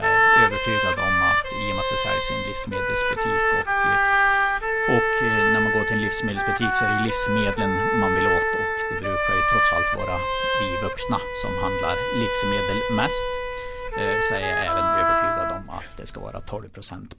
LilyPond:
\new Staff \with { instrumentName = "oboe" } { \time 4/4 \tempo 4 = 123 a'4 c''4 d''4 c''4~ | c''4. b'4 a'4 g'8~ | g'4. a'2~ a'8~ | a'4 g'8 fis'4 b'4 a'8~ |
a'2~ a'8 d''4.~ | d''8 c''2 b'4.~ | b'1~ | b'8 a'4 gis'8 e'2 | }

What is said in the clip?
är övertygad om att i och med att det säljs i en livsmedelsbutik och och när man går till en livsmedelsbutik så är det livsmedlen man vill åt och det brukar ju trots allt vara vi vuxna som handlar livsmedel mest. Eh, så är jag även övertygad om att det ska vara 12%